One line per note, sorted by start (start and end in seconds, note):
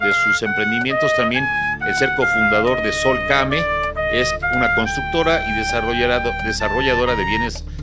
0.00 0.42 F5
0.44 0.88 F#5
0.89 1.33 D#5
1.33 1.77 G#5
1.79 2.21 F#5
2.21 2.64 F5
2.64 3.49 D#5
3.49 3.93 D5
3.95 4.39 D#5
4.41 4.85 F5
4.85 6.59 G5
6.59 7.03 A5
7.05 7.48 A#5